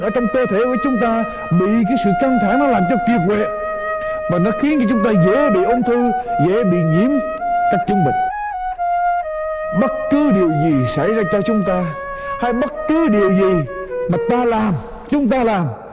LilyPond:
\new Staff \with { instrumentName = "flute" } { \time 4/4 \tempo 4 = 132 dis''1 | f''2.~ f''16 dis''8.~ | dis''2~ dis''16 cis''4 dis''8.~ | dis''16 f''8 fis''16 gis''16 fis''8 f''8 dis''4.~ dis''16~ |
dis''16 f''4 fis''4 gis''8 fis''8 f''8.~ | f''16 dis''2~ dis''8. f''8 dis''8~ | dis''2 cis''2 | dis''2 cis''8 b'8 ais'4 | }